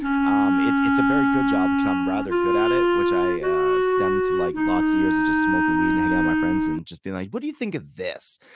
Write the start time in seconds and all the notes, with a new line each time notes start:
0.00 C#4
2.28 F4
3.39 F#4
4.52 D#4